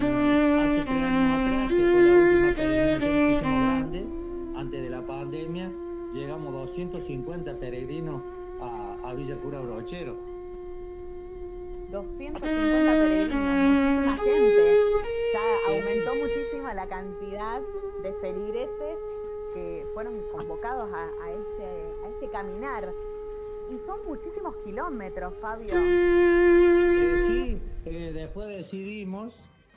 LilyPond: \new Staff \with { instrumentName = "viola" } { \time 4/4 \tempo 4 = 70 d'4 c'4 f'4 dis'8 d'8 | c'8 f'2.~ f'8~ | f'1~ | f'2~ f'8 dis'4 cis'8~ |
cis'8 gis'4 ais'2 gis'8~ | gis'1~ | gis'1~ | gis'2 f'2 | }